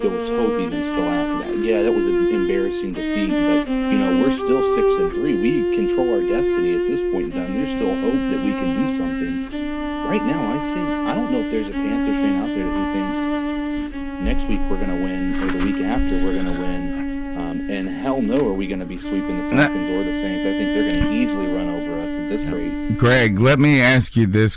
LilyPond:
\new Staff \with { instrumentName = "viola" } { \time 4/4 \tempo 4 = 82 ais4 d'4 f'2 | dis'8 d'8 c'4 g'4 f'4~ | f'2 c'2~ | c'4 d'2. |
cis'4 d'2 cis'4~ | cis'1~ | cis'2 d'2~ | d'1 | }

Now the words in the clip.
there was hope even still after that. Yeah, that was an embarrassing defeat, but you know we're still six and three. We control our destiny at this point in time. There's still hope that we can do something. Right now, I think I don't know if there's a Panthers fan out there who thinks next week we're going to win or the week after we're going to win. Um, and hell no, are we going to be sweeping the. Falcons or the Saints? I think they're going to easily run over us at this Yep. rate. Greg, let me ask you this